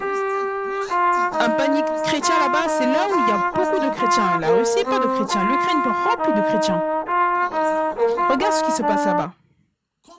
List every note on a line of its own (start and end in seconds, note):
0.00 0.88 G4
0.89 1.32 F4
1.32 2.20 D#4
2.22 2.65 F4
2.65 3.09 D#4
3.10 3.53 F4
3.53 3.97 D#4
3.98 4.42 F4
4.44 4.84 A#3
4.84 5.28 C4
5.30 6.18 F4
6.18 7.06 D#4
7.06 7.51 F4
7.51 7.95 D#4
7.96 8.16 A#3
8.16 8.38 F4
8.40 8.81 D#4
8.81 9.25 D4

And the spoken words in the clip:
un panier chrétien là-bas, c'est là où il y a beaucoup de chrétiens. La Russie, pas de chrétiens. L'Ukraine est remplie de chrétiens. Regarde ce qui se passe là-bas.